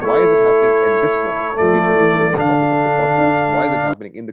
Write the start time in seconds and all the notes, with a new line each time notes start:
0.00 A3 E4 A4 C#5
1.54 A3 D5
1.60 F3
1.95 E3
2.35 D3 D4 F5
3.17 D4